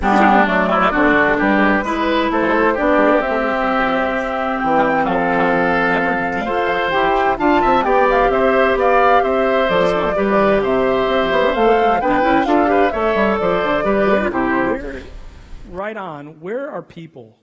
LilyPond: <<
  \new Staff \with { instrumentName = "flute" } { \time 4/4 \tempo 4 = 130 g'4 d''2 b'4~ | b'4 c''4 d''4 e''4~ | e''2 g''4 f''4~ | f''2. g''4 |
a''4 g''8 f''8 e''4 f''4 | e''4 d''2 e''4~ | e''4 f''4 g''4 f''4 | e''4 d''2 c''4 | }
  \new Staff \with { instrumentName = "oboe" } { \time 4/4 d'4. e'8 fis'4 g'4 | b'4 a'4 g'2~ | g'2. a'4~ | a'2 c''2 |
f''8 e''8 d''4 c''4 d''4 | c''2 b'4 c''4~ | c''2 b'4 a'8 b'8 | cis''4 c''4 b'4 g'4 | }
  \new Staff \with { instrumentName = "clarinet" } { \time 4/4 b4 a4 d'2 | e'2 d'4 c'4~ | c'1~ | c'2 a'4 g'4 |
f'4 g'2.~ | g'4 a'4 g'2~ | g'4 a'4 d'8 e'8 f'8 g'8 | a'2 g'8. f'16 e'4 | }
  \new Staff \with { instrumentName = "bassoon" } { \time 4/4 g4 fis4 d4 g4 | gis4 a4 b4 c'4~ | c'2 e4 f4~ | f2 f'4 e'4 |
d'8 c'8 b4 c'4 b4 | c'4 f4 g4 c4 | c'8 b8 a4 b8 cis'8 d'4 | a8 g8 f8 d8 g4 c4 | }
>>